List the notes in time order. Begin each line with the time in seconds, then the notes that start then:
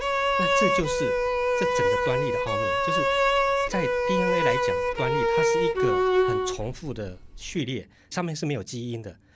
0.00 C#5
0.83 B4
2.46 C#5
3.71 B4
4.95 A#4
5.75 F#4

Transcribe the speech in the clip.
那这就是这整个端粒的奥秘，就是 在 DNA 来讲，端粒它是一个很重复的序列，上面是没有基因的。